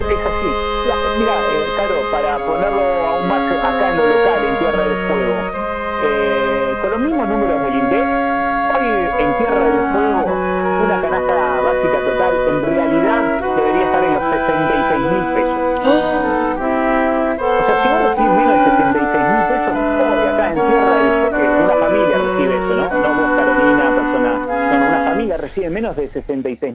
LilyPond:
<<
  \new Staff \with { instrumentName = "flute" } { \time 4/4 \tempo 4 = 76 dis''2. f''4~ | f''2 dis''2~ | dis''4 f''2. | fis''4 gis''4 dis''2 |
e''4 fis''4 g''4 fis''4~ | fis''4 e''4 fis''4 g''4 | fis''4 e''4 fis''8 e''8 d''4 | cis''4 b'2 f''4 | }
  \new Staff \with { instrumentName = "oboe" } { \time 4/4 c''2. cis''4~ | cis''2. c''4~ | c''4 cis''2.~ | cis''4 b'8 ais'8 b'2~ |
b'8 ais'8 b'2.~ | b'8 a'8 g'4 c''4 b'4 | a'4 b'4 cis''4 fis'8 b'8~ | b'8 ais'8 fis'2 gis'4 | }
  \new Staff \with { instrumentName = "clarinet" } { \time 4/4 gis'1~ | gis'4 ais'2 gis'4~ | gis'1 | cis'4 fis'2. |
e'4 fis'4 e'2 | dis'4 e'4 a'4 d'4~ | d'2 cis'4 d'8 e'8 | fis'4 d'2 cis'4 | }
  \new Staff \with { instrumentName = "bassoon" } { \time 4/4 gis2. cis4 | cis'8 c'8 ais8 gis8 fis4 gis4~ | gis4 cis'2~ cis'8 b8 | ais8 gis8 fis4 b2 |
cis'4 dis'4 e'4 b4~ | b4 c'4 b8 a8 b8 cis'8 | d'4 gis4 ais4 b4 | fis4 b2. | }
>>